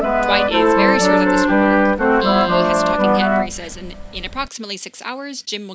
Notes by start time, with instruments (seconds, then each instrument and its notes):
0.00 bassoon G#3, clarinet B3, oboe B4, flute E5
0.27 flute D5
0.49 bassoon A3, clarinet E4, oboe A4, flute C5
0.75 bassoon G3
0.98 bassoon F#3, clarinet D4, flute D5
1.24 flute C5
1.47 bassoon G3, oboe G4, flute B4
1.97 bassoon A3, clarinet C4, oboe F#4, flute C5
2.22 bassoon G3, clarinet B3, oboe E4
2.46 bassoon F3, clarinet A3, oboe D4
2.95 bassoon G3, clarinet B3, flute B4
3.20 oboe F#4, flute E5